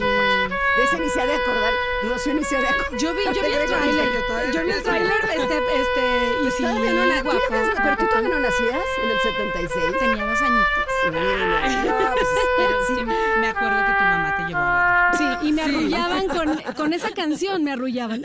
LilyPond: \new Staff \with { instrumentName = "oboe" } { \time 4/4 \tempo 4 = 124 b'4 cis''4 b'2~ | b'4 cis''4 b'2~ | b'2 a'4 b'4~ | b'2 c''4 b'8 a'8 |
g'8 a'8 b'4 c''2 | b'8 c''8 d''4. c''8 b'8 a'8 | g'8 a'8 b'2 a'4 | g'2 f'2 | }